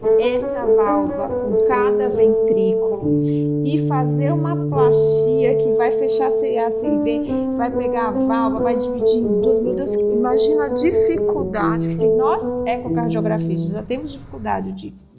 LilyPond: \new Staff \with { instrumentName = "tuba" } { \time 4/4 \tempo 4 = 140 a8 b8 cis'8 a8 d'8 cis'8 b8 a8 | gis4 a2 d4~ | d2. a4~ | a1 |
d'4 c'4 b4 c'4 | b4 a8 gis8 a8 fis8 gis4 | a4 b8 a8 gis8 fis8 e4 | a4 b4 e2 | }